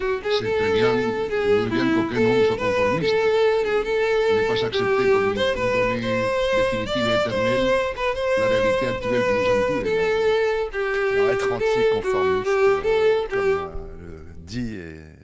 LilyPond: \new Staff \with { instrumentName = "violin" } { \time 4/4 \tempo 4 = 140 fis'8 gis'8 a'2 gis'4 | e'4 a'4 b'4 a'4~ | a'8 gis'8 a'2 g'4~ | g'8 c''8 b'4 c''2 |
d''4 c''4. b'8 c''4~ | c''4 b'2 a'4~ | a'4 g'2 a'4 | fis'4 g'4 a'4 g'4 | }